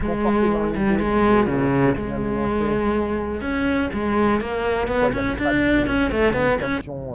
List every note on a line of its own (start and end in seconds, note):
0.01 0.74 G#3
0.75 0.99 G3
0.99 1.47 G#3
1.47 1.95 C#3
1.95 3.41 G#3
3.41 3.90 C#4
3.93 4.40 G#3
4.40 4.87 A#3
4.87 5.12 B3
5.12 5.37 C#4
5.38 5.86 D4
5.86 6.11 C#4
6.11 6.33 A3
6.33 6.57 B3
6.61 6.81 C#4